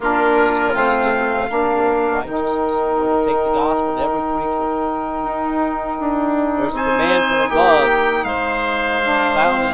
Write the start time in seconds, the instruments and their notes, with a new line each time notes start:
0.00 bassoon A#3, saxophone D4, oboe F4, trumpet A#4
0.72 bassoon A3, saxophone C4, trumpet F5
1.48 bassoon A#3, saxophone D4, oboe A#4
2.24 bassoon D#3, saxophone D#4, trumpet G5
5.23 bassoon D#4
5.99 bassoon D4
6.72 bassoon C4, oboe C5, trumpet G#5
7.49 bassoon A#3, oboe G4, trumpet G5
8.24 bassoon G#3, oboe C5, trumpet F5
9.02 saxophone D4
9.40 saxophone C4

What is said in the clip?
that he's coming again to judge the world in righteousness, and we're to take the gospel to every creature there's a command from above found in